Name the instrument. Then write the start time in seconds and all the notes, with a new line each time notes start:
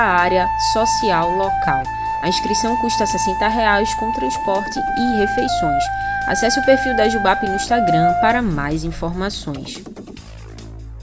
flute
0.00 A5
1.46 G5
1.84 A5
4.75 G5
5.47 F5
5.84 G5
7.68 F5